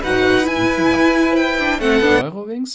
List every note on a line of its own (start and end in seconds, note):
0.00 0.47 D#4
0.00 0.42 F#4
0.00 1.78 B4
0.00 0.46 F#5
0.42 1.53 E4
0.42 1.79 E4
0.42 1.35 G#5
1.35 1.80 G5
1.59 1.80 D4
1.78 2.00 A3
1.78 2.02 C4
1.78 2.21 A4
1.78 2.21 F#5
2.00 2.21 B3
2.00 2.21 D4